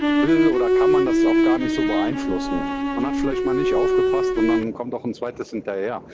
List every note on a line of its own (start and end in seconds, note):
0.00 0.27 D4
0.27 0.53 E4
0.53 1.06 F#4
1.06 1.58 E4
1.58 2.11 D#4
2.13 3.31 C#4
3.31 4.35 F#4
4.35 4.62 E4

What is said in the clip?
will oder kann man das auch gar nicht so beeinflussen. Man hat vielleicht mal nicht aufgepasst und dann kommt auch ein zweites hinterher.